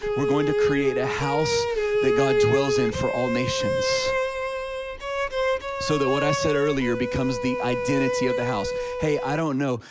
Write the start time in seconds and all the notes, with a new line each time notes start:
0.01 G#4
1.19 A#4
1.75 G#4
2.91 C5
5.00 C#5
5.30 C5
5.60 C#5
6.79 B4